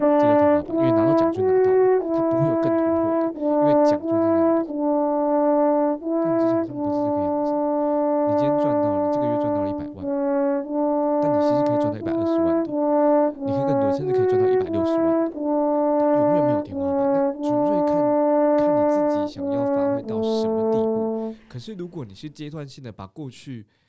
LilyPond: \new Staff \with { instrumentName = "horn" } { \time 4/4 \tempo 4 = 90 d'4 e'4 fis'4 e'4~ | e'4 d'4 e'4 d'4~ | d'4 e'4 d'2~ | d'2. cis'4 |
d'2 e'4 d'4 | cis'4 fis'4 e'4 d'4~ | d'4 cis'4 d'2~ | d'4 cis'4 a2 | }